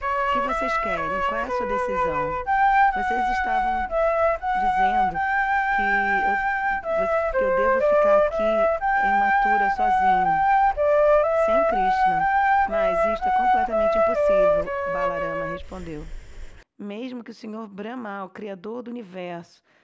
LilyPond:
\new Staff \with { instrumentName = "flute" } { \time 4/4 \tempo 4 = 123 cis''4 e''4 cis''4 b'4~ | b'4 g''4 fis''2 | e''4 fis''4. g''4.~ | g''2 e''4 c''4 |
d''4 e''4 g''2 | fis''4 g''4 d''4 e''4 | fis''4 g''4 e''4 fis''4 | e''4 d''4 cis''2 | }